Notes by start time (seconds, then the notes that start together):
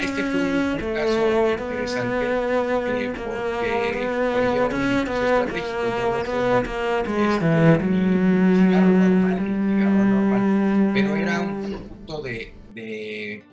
0.00 C#4
0.80 A3
1.58 B3
3.16 A#3
3.93 B3
4.71 C#4
5.06 B3
5.49 A#3
6.25 B3
6.65 A#3
7.06 G#3
7.41 E3
7.80 F#3
9.38 G3